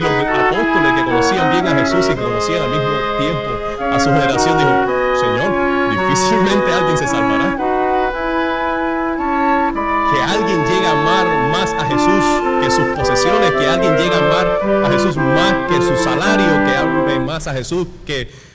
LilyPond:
<<
  \new Staff \with { instrumentName = "flute" } { \time 4/4 \tempo 4 = 111 fis''4 gis''4 fis''4 e''4 | dis''2. f''4 | fis''4 gis''2 ais''4 | gis''2 fis''4 gis''4~ |
gis''4 a''4 b''4 a''4~ | a''1 | g''8 f''8 e''4 d''2 | c''2 b'4 c''4 | }
  \new Staff \with { instrumentName = "oboe" } { \time 4/4 b'8 a'8 gis'4 cis''8 dis''8 gis'8 ais'8 | c''2. cis''8 c''8 | ais'4 dis''4 cis''2 | dis''4 cis''4 b'2~ |
b'4 cis''4 d''4 cis''4~ | cis''2 d''4 a'4 | d''4. c''4. b'4 | g'4 a'4 g'2 | }
  \new Staff \with { instrumentName = "clarinet" } { \time 4/4 gis'8 fis'8 e'4. dis'8 e'8 fis'8 | gis'1 | fis'2 f'4 fis'4~ | fis'4 e'4 fis'4 e'4~ |
e'1~ | e'2 f'2 | g'4. a'16 ais'16 a'4 g'8 f'8 | e'4 f'8 e'8 d'4 e'4 | }
  \new Staff \with { instrumentName = "bassoon" } { \time 4/4 dis'4 e'4 ais8 c'8 cis'4 | gis2. cis'4 | dis'8 cis'8 b4 cis'4 fis4 | b4 cis'4 dis'4 e'4~ |
e'4 cis'4 gis4 a4~ | a2 d'4 c'4 | b4 c'4 f4 g4 | c4 f4 g4 c4 | }
>>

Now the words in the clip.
los apóstoles que conocían bien a Jesús y que conocían al mismo tiempo a su generación, dijo, Señor, difícilmente alguien se salvará. Que alguien llegue a amar más a Jesús que sus posesiones, que alguien llegue a amar a Jesús más que su salario, que ame más a Jesús que